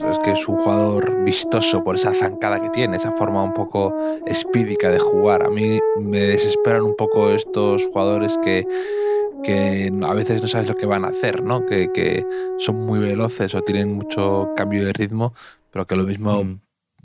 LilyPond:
\new Staff \with { instrumentName = "horn" } { \time 4/4 \tempo 4 = 129 dis'4 e'4 fis'4 e'4 | fis'4 e'2. | dis'4 e'8 fis'8 gis'2 | a'4 gis'2 a'4 |
fis'4 e'4. fis'8 gis'4 | cis'4 fis'2.~ | fis'1~ | fis'4 gis'4 dis'2 | }